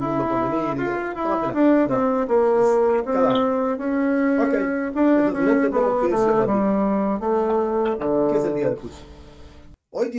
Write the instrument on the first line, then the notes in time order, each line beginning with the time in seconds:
bassoon
0.00 E4
0.77 F4
1.15 E4
1.53 D4
1.88 C4
2.28 A#3
3.04 C4
3.77 C#4
4.94 D4
5.32 C#4
5.71 B3
6.10 A3
6.46 G3
7.19 A3
7.99 D3